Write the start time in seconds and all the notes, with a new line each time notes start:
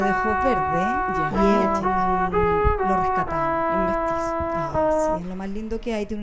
0.00 F#4
1.34 E4
1.82 F#4
2.32 G#4
2.78 F#4
3.27 E4
4.72 D#4